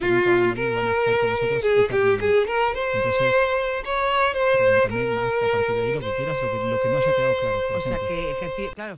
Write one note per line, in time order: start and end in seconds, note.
0.00 0.55 F4
0.55 1.61 A#4
1.61 1.89 G#4
1.91 2.18 G4
2.20 2.47 G#4
2.47 2.74 A#4
2.74 3.83 C5
3.85 4.34 C#5
4.34 4.88 C5
4.90 5.99 A#4
6.01 8.73 C5